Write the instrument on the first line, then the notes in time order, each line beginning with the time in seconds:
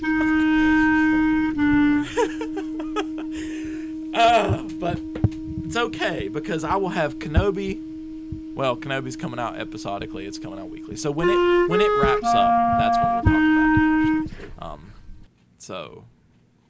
clarinet
0.00 D#4
1.54 D4
2.04 D#4
11.20 F4
11.69 G#4
12.21 A#3
13.22 D#4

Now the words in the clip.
That's just fucking. but it's okay because I will have Kenobi. Well, Kenobi's coming out episodically. It's coming out weekly. So when it when it wraps up, that's when we'll talk about it. Actually, um, so